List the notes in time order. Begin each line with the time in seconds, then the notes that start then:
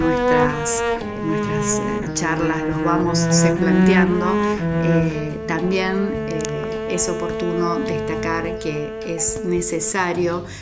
0.00 B3
0.49 A#3
1.00 G#3
2.05 D#3
3.05 E3
3.56 F#3
4.07 G#3
4.58 E3
5.12 A3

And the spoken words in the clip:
nuestras, nuestras eh, charlas los vamos semblanteando, eh, también eh, es oportuno destacar que es necesario